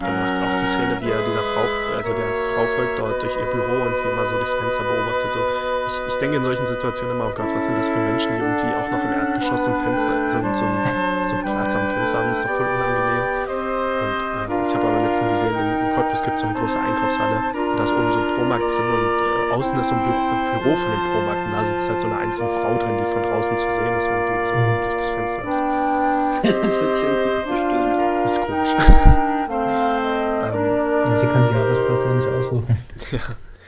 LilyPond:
<<
  \new Staff \with { instrumentName = "flute" } { \time 4/4 \tempo 4 = 59 fis''4 e''2 dis''4~ | dis''2.~ dis''16 e''8.~ | e''16 fis''4. g''8 a''4 g''8.~ | g''4~ g''16 dis''4 f''4 g''8.~ |
g''16 a''4 ais''2 g''8.~ | g''16 a''4.~ a''16 f''2~ | f''4 g''4 dis''4 f''4 | g''4 f''8 dis''8 d''4 c''4 | }
  \new Staff \with { instrumentName = "oboe" } { \time 4/4 ais'4 b'4 cis''4 b'4~ | b'2.~ b'16 a'8.~ | a'4~ a'16 b'4 c''4 b'8.~ | b'16 d''4 c''4 ais'4.~ ais'16~ |
ais'16 c''4 ais'4 d''4 c''8.~ | c''2 d''2~ | d''2 c''4. ais'8~ | ais'4 c''4 ais'2 | }
  \new Staff \with { instrumentName = "clarinet" } { \time 4/4 cis'4 gis'4 fis'2~ | fis'2.~ fis'16 e'8.~ | e'16 d'2.~ d'8.~ | d'16 g'2 f'4 dis'8.~ |
dis'4~ dis'16 f'2 e'8.~ | e'16 f'2.~ f'8.~ | f'4 d'4 g'4 f'4 | dis'8 d'8 c'4 d'4 g'4 | }
  \new Staff \with { instrumentName = "bassoon" } { \time 4/4 fis4 gis4 ais4 b4~ | b2.~ b16 cis'8.~ | cis'16 d'8 cis'8 b8 a8 g8 fis8 g8 a16~ | a16 b4 c'4 d'4 dis'8.~ |
dis'16 c'4 d'4 ais4 c'8.~ | c'16 f4.~ f16 ais2~ | ais4 b4 c'4 d'4 | dis'4 a4 ais4 dis4 | }
>>